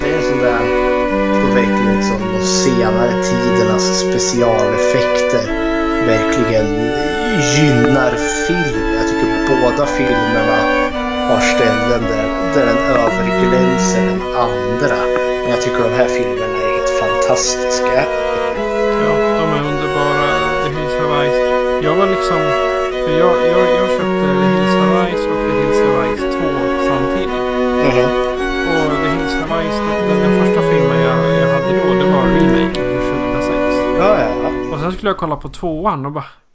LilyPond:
<<
  \new Staff \with { instrumentName = "violin" } { \time 4/4 \tempo 4 = 55 b'2 cis''2 | d''4 e''4 fis''4. g''8 | a''4 g''4 fis''4 e''4~ | e''4 dis''2 cis''4 |
dis''4 e''4 fis''4 dis''4 | e''4 dis''4 cis''4 b'4 | cis''4 dis''4 fis''8 e''16 fis''16 dis''4 | cis''2 b'2 | }
  \new Staff \with { instrumentName = "violin" } { \time 4/4 fis'4 b'4 ais'2 | b'4 a'2.~ | a'4 b'8 cis''8 d''4 cis''4 | ais'4 b'2 cis''4 |
b'2 cis''4 b'4 | cis''4 b'4 ais'4 gis'4 | fis'2. b'4~ | b'4 ais'4 fis'2 | }
  \new Staff \with { instrumentName = "viola" } { \time 4/4 d'2 fis'2~ | fis'4 e'4 d'2 | e'4 d'4 b4 cis'4 | fis'1~ |
fis'4 gis'4 fis'2~ | fis'2. dis'4 | cis'4 b4 cis'4 gis'4~ | gis'4 fis'8 e'8 d'2 | }
  \new Staff \with { instrumentName = "cello" } { \time 4/4 b4 g4 fis2 | b4 cis'4 d'2 | cis'4 b4 ais2 | fis4 b2 ais4 |
b8 ais8 gis4 ais4 b4 | ais4 b4 fis4 gis4 | ais4 b4 ais4 gis8 fis8 | e4 fis4 b,2 | }
>>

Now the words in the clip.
Det är en sån där då verkligen liksom de senare tidernas specialeffekter verkligen gynnar film. Jag tycker båda filmerna har ställen där, där den överglänser den andra. Men jag tycker de här filmerna är helt fantastiska. Ja, de är underbara. The Hills Have Eyes. Jag var liksom... För jag, jag, jag köpte The Hills Have Eyes och The Hills Have Eyes 2 samtidigt. Mm. Och The Hills Have Eyes, den, den, första filmen jag, jag hade då, det var remaken från 2006. Ja, ja, ja. Och sen skulle jag kolla på tvåan och bara...